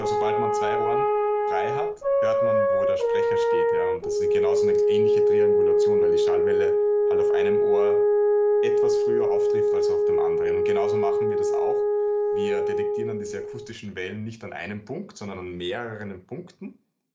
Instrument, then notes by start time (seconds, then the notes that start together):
horn
0.00 G#4
2.01 C#5
2.99 A#4
4.02 G#4